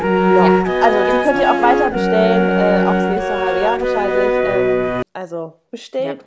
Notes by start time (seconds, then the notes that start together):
0.00 F#3 F#4 A#4 A#5
0.64 B3 D#5 G#5
1.26 C#4 F4 C#5
1.58 G#4
1.90 F#3 C#4 A#4 F#5
3.16 A#3 F#4 C#5
3.80 B3 B4 D#5
4.43 B2